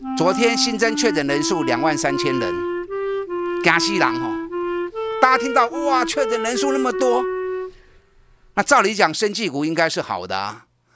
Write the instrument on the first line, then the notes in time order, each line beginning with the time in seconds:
clarinet
0.00 C4
0.80 D4
1.26 E4
2.04 F4
2.87 G4
3.26 F4
3.69 E4
4.48 F4
4.92 A4
5.28 A#4
5.69 E4
6.12 A4
6.52 G4
6.88 F#4